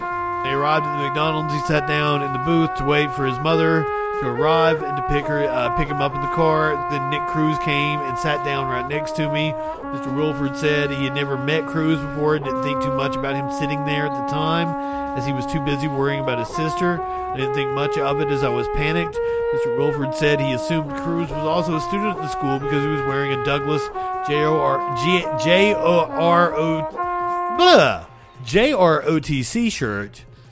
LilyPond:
\new Staff \with { instrumentName = "trombone" } { \time 4/4 \tempo 4 = 69 f'2 fis'2 | gis'4 ais'8 fis'8 dis'8 f'16 fis'16 f'4~ | f'2~ f'16 dis'4 cis'8.~ | cis'2~ cis'16 c'4 cis'8.~ |
cis'2~ cis'8 dis'8 f'8 fis'8 | gis'2 ais'4 dis'4 | cis'8 dis'8 f'8 fis'8 gis'4. fis'8 | f'4 dis'4 cis'8 dis'8 f'4 | }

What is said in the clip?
They arrived at the McDonald's. He sat down in the booth to wait for his mother to arrive and to pick her, uh, pick him up in the car. Then Nick Cruz came and sat down right next to me. Mr. Wilford said he had never met Cruz before, and didn't think too much about him sitting there at the time, as he was too busy worrying about his sister. I didn't think much of it as I was panicked. Mr. Wilford said he assumed Cruz was also a student at the school because he was wearing a Douglas J O R G J O R O J R O T C shirt.